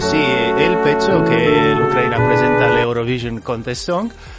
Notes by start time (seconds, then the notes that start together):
0.00 F#3 A3 C#4 F#4
1.10 E3
1.43 D3 F#4 A4
1.77 C#3
2.14 B2 D4 G#4 B4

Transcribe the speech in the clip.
Sì, è il pezzo che l'Ucraina presenta all'Eurovision Contest Song